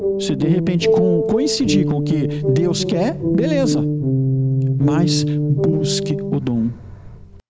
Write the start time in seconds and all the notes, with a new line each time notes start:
0.00 G3
0.39 E3
0.81 A3
1.63 D3
2.42 G3
2.78 F#3
3.21 E3
3.61 D3
4.00 C3
4.81 D3
5.56 G3